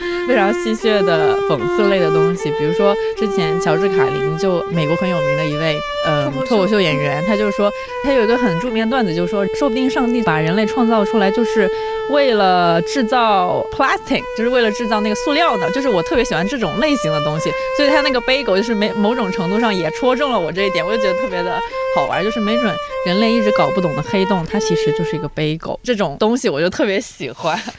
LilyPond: \new Staff \with { instrumentName = "violin" } { \time 4/4 \tempo 4 = 76 f'4 g'4 f'8 g'8 a'4 | g'2 c''4 d''4 | c''2 b'4 a'4~ | a'1~ |
a'2 b'2~ | b'4 d''4 c''4 ais'4~ | ais'2 c''4 ais'8 c''8 | d''4 c''4. ais'8 a'4 | }